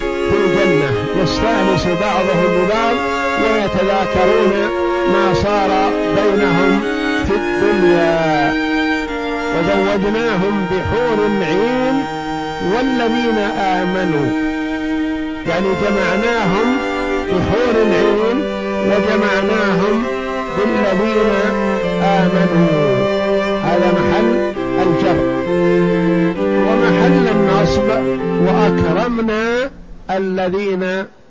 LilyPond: <<
  \new Staff \with { instrumentName = "violin" } { \time 4/4 \tempo 4 = 66 cis''4 dis''2 f''4 | dis''4 cis''4 dis''4 f''8 fis''8 | gis''4 g''4 f''4 g''4~ | g''1~ |
g''4 f''2 dis''4 | d''2 e''2 | d''2. c''4~ | c''4 b'4 c''4 a'4 | }
  \new Staff \with { instrumentName = "violin" } { \time 4/4 gis'4. ais'8 c''4 cis''4 | c''4 ais'4 gis'2 | ais'1~ | ais'1~ |
ais'4 c''4 g'4. a'8 | b'2 c''2~ | c''2 b'4 g'4 | a'4 g'2~ g'8 f'8 | }
  \new Staff \with { instrumentName = "viola" } { \time 4/4 f'4 dis'4 gis'2~ | gis'8 fis'8 f'4 dis'4 cis'8 dis'8 | f'4 dis'4 d'4 dis'4~ | dis'1~ |
dis'2 d'4 dis'8 f'8 | g'2. a'4~ | a'4 g'4 f'4 e'4 | f'8 e'8 d'4 c'2 | }
  \new Staff \with { instrumentName = "cello" } { \time 4/4 cis'4 c'4 gis4 cis'4 | gis4 ais4 c'4 cis'4 | d'4 dis'4 ais4 dis4~ | dis2. dis'4~ |
dis'4 a4 b4 c'4 | g2 c'8 b8 a8 g8 | f4 g2 c4 | f4 g8 f8 e8 c8 f4 | }
>>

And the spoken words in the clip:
في الجنة. يستأنس بعضهم ببعض ويتذاكرون ما صار بينهم في الدنيا. وزوجناهم بحور عين والذين آمنوا. يعني جمعناهم بحور عين وجمعناهم بالذين آمنوا. هذا محل الجر. ومحل النصب وأكرمنا الذين